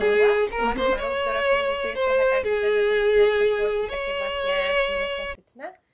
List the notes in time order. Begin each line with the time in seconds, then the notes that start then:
0.00 G#4
0.51 A#4
0.76 C5
0.98 C#5
1.94 C5
2.43 G#4
3.88 C#5